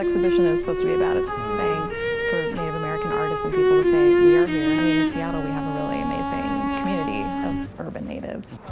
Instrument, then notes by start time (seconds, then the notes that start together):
viola
0.01 F4
0.63 F#4
1.27 G#4
1.90 A#4
2.56 G#4
3.52 F#4
3.82 F4
4.46 D#4
5.11 C#4